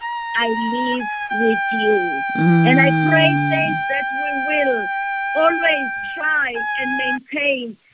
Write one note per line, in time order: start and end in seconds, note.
0.00 0.98 A#5
0.98 1.29 G#5
1.29 6.50 G5
6.53 7.18 G#5